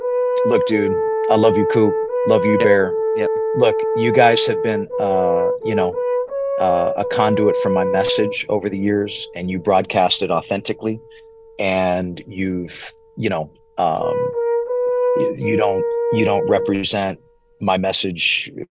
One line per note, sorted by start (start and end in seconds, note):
0.00 0.70 B4
0.70 2.08 A4
2.08 2.78 B4
2.79 4.88 A4
4.89 5.59 B4
5.61 5.92 A4
5.92 6.27 B4
6.28 6.98 C#5
7.00 8.39 B4
8.39 13.97 A4
13.99 14.33 B4
14.33 14.66 A#4
14.66 15.36 B4
15.40 16.80 A#4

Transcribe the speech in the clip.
Look, dude, I love you, Coop. Love you, yep. Bear. Yep. Look, you guys have been, uh, you know, uh, a conduit for my message over the years, and you broadcast it authentically, and you've, you know, um, you, you don't you don't represent my message